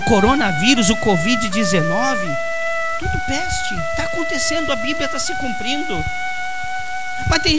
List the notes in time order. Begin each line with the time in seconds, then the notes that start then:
0.00 G5
0.37 F#5
0.75 E5
1.51 D5
2.25 E5
3.01 F#5
3.76 E5
5.25 F#5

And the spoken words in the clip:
coronavírus, o Covid-19, tudo peste, está acontecendo, a Bíblia está se cumprindo. Mas tem